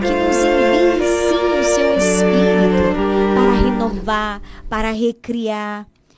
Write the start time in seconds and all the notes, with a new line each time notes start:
0.00 A3 F4 C5 F5
0.98 A#3 A#4 D5
1.95 F#3 D4 A4
2.71 C5
2.94 G3 G4 A#4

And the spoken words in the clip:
que nos envie sim o seu Espírito para renovar, para recriar,